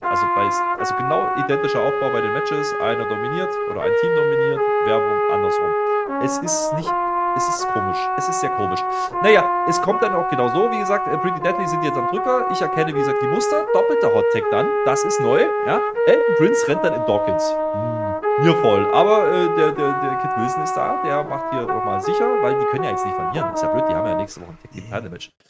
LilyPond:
\new Staff \with { instrumentName = "trombone" } { \time 4/4 \tempo 4 = 79 f'4 fis'4 gis'2~ | gis'4 ais'4 gis'2 | cis'8 dis'8 f'4 fis'2 | f'4 fis'2 f'4 |
fis'4 gis'4 ais'4 gis'4~ | gis'4 ais'4 dis'2 | gis'2 fis'2 | e'8 fis'8 gis'4 fis'8. e'16 dis'4 | }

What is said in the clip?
Also, bei, also genau identischer Aufbau bei den Matches. Einer dominiert oder ein Team dominiert, Werbung andersrum. Es ist nicht es ist komisch. Es ist sehr komisch. Naja, es kommt dann auch genau so, wie gesagt, äh, Pretty Deadly sind jetzt am Drücker. Ich erkenne, wie gesagt, die Muster. Doppelter Hot Tag dann. Das ist neu. Ja. Elton Prince rennt dann in Dawkins. Hm, mir voll. Aber äh, der, der, der Kid Wilson ist da. Der macht hier nochmal sicher, weil die können ja jetzt nicht verlieren. Ist ja blöd. Die haben ja nächste Woche ein Tag Team Title Match.